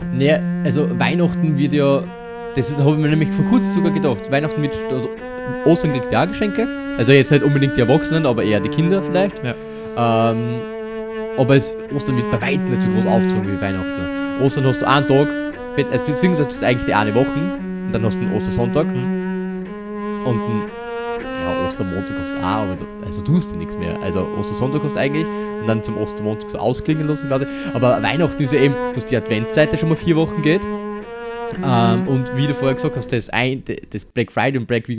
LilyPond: \new Staff \with { instrumentName = "cello" } { \time 4/4 \tempo 4 = 58 f2 ais4 g4 | a4 b4 cis'4 d'4 | d4 a2~ a8 gis8 | fis4 cis'4 d'4 b4 |
cis'4 fis2 gis4 | ais8 c'8 cis'4 gis2~ | gis2 cis'4. b8 | a4 gis4 ais8 fis8 b4 | }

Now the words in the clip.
Nee, also Weihnachten wird ja, das habe ich mir nämlich vor kurzem sogar gedacht, Weihnachten wird, oder Ostern kriegt ja Geschenke, also jetzt nicht unbedingt die Erwachsenen, aber eher die Kinder vielleicht. Ja. Ähm, aber es, Ostern wird bei weitem nicht so groß aufgezogen wie Weihnachten. Ostern hast du einen Tag, be- also beziehungsweise hast du eigentlich die eine Woche und dann hast du einen Ostersonntag Hm. und einen ja, Ostermontag hast du auch, aber du, also tust du nichts mehr. Also Ostersonntag hast du eigentlich und dann zum Ostermontag so ausklingen lassen quasi. Aber Weihnachten ist ja eben, dass die Adventszeit schon mal vier Wochen geht. Ähm, und wie du vorher gesagt hast, das, ein, das Black Friday und Black Week